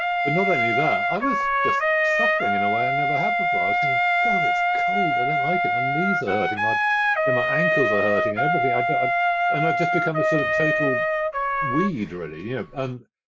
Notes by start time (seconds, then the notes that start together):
0.00 F5
1.20 C#5
1.80 D#5
2.39 F5
6.26 F#5
6.56 G#5
7.16 D#5
8.36 F5
10.14 D#5
11.32 C#5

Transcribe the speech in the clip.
but not only that, I was just suffering in a way I never had before. I was thinking, God, it's cold. I don't like it. My knees are hurting. My you my ankles are hurting. Everything. I, don't- I and I've just become a sort of total weed, really. You know, and